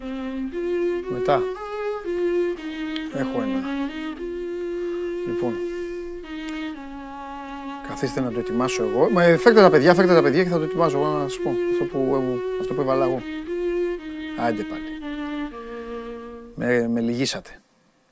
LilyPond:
\new Staff \with { instrumentName = "viola" } { \time 4/4 \tempo 4 = 116 c'4 f'4 fis'4 gis'4 | f'4 dis'4 c'4 cis'8 dis'8 | f'1 | dis'4 cis'2. |
fis'4. f'8 fis'4 f'4 | fis'2 f'4 fis'4~ | fis'4 f'8 dis'8 f'4 dis'4~ | dis'4 d'4 ais2 | }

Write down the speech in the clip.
Μετά. Έχω ένα. Λοιπόν. Καθίστε να το ετοιμάσω εγώ. Μα, ε, φέρτε τα παιδιά, φέρτε τα παιδιά και θα το ετοιμάσω εγώ να σας πω. Αυτό που, ε, αυτό που έβαλα εγώ. Άντε πάλι. Με, με λυγίσατε.